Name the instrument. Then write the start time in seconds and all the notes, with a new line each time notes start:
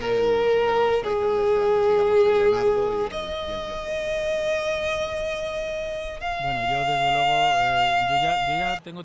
violin
0.00 A#4
1.03 G#4
3.11 D#5
6.20 F5